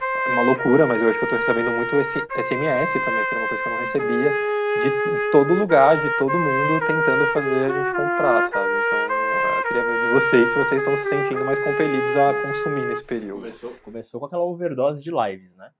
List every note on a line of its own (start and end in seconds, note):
0.00 0.57 C5
0.58 2.28 A#4
2.30 3.98 C5
3.98 5.68 G#4
5.69 6.25 A#4
6.27 6.80 C5
6.80 7.36 A#4
7.36 7.64 G#4
7.67 7.93 F#4
7.93 8.50 F4
8.52 9.08 A#4
9.08 9.64 C5
9.64 10.77 A#4
10.77 11.04 G#4
11.04 11.32 G4
11.34 13.04 G#4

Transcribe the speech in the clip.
é uma loucura, mas eu acho que eu tô recebendo muito esse SMS também, que era uma coisa que eu não recebia, de todo lugar, de todo mundo tentando fazer a gente comprar, sabe? Então, eu queria ver de vocês se vocês estão se sentindo mais compelidos a consumir nesse período. Começou, começou com aquela overdose de lives, né?